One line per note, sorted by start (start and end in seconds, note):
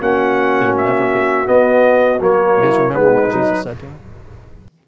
0.00 1.47 A#3
0.00 1.45 C#4
0.00 2.56 F#4
0.00 0.75 F#5
0.77 1.47 E5
1.45 2.19 B3
1.45 2.20 D#5
2.19 2.93 F#3
2.19 2.92 A#3
2.19 2.93 C#5
2.58 2.92 E4
2.92 3.32 G#3
2.92 3.29 B3
2.92 3.66 D#4
2.92 3.67 B4
3.29 3.68 F#3
3.29 3.66 D#4